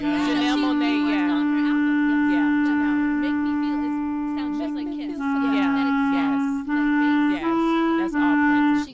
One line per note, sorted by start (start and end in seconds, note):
0.00 5.16 D4
5.16 6.64 C#4
6.65 7.39 D4
7.39 8.10 E4
8.10 8.84 D4